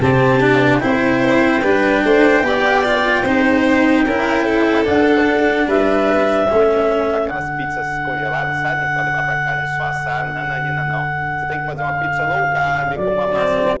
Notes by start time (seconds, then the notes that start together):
0.00 C3 C4 G4 A5
0.40 D4
0.79 C4 E4 C5 G5
1.62 G3 D4 B4
2.04 A3 C5
2.41 B3 G4 D5
2.84 F4
3.22 C4 D#4 C5
4.05 C#4 E4 A#4
4.44 A4
4.84 D4 F#5
5.66 G3 B4 E5
6.46 A3 C#4 A4
7.28 D3 D4 F#5
11.76 F5
12.96 F#3 D5
13.36 C4